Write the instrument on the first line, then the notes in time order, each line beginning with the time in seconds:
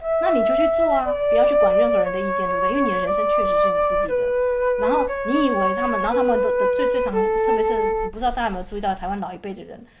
flute
0.00 E5
1.04 D5
2.04 C#5
3.06 D5
4.08 B4
5.08 C#5
6.10 B4
7.12 A4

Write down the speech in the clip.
那你就去做啊，不要去管任何人的意见，对不对？因为你的人生确实是你自己的。然后你以为他们，然后他们的的最最常，特别是不知道大家有没有注意到，台湾老一辈的人。